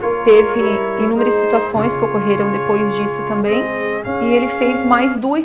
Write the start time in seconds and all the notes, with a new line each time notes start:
0.00 A#3 F4 A#4 C#5
0.29 G#3
0.57 G3 E4
1.14 G#3 D#4 G#4 C5
1.73 C#3 F4 C#5
3.45 G#3 C4 D#5
4.03 C#4 F5
4.63 C4